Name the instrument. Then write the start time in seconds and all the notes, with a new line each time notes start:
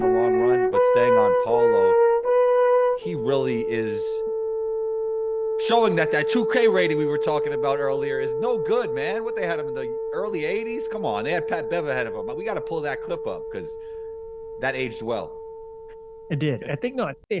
horn
0.00 F#4
0.72 B4
1.49 A#4
2.24 B4
3.01 A4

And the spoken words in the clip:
the long run. But staying on Paolo, he really is showing that that 2K rating we were talking about earlier is no good, man. What they had him in the early 80s? Come on, they had Pat Bev ahead of him. We got to pull that clip up because that aged well. It did. I think no, I think they